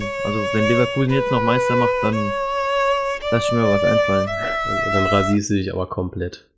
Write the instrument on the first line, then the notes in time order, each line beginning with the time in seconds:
violin
0.00 C#5
1.09 B4
2.12 C#5
3.21 D5
4.26 E5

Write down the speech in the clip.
also wenn Leverkusen jetzt noch Meister macht, dann Lass ich mir was einfallen. Dann, dann rasierst du dich aber komplett.